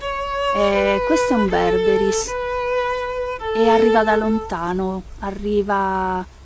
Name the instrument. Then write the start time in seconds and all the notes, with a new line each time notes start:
violin
0.00 C#5
0.73 B4
1.50 A4
2.26 B4
3.39 A4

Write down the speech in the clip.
Eh, questo è un Berberis e arriva da lontano, arriva